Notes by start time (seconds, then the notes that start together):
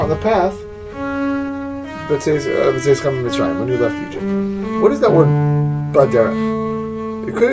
0.00 G#3
0.92 C#4
1.84 D#4
2.32 E4
3.25 C#4
3.68 D4
4.18 G3
4.63 A3
5.08 D3
6.01 A3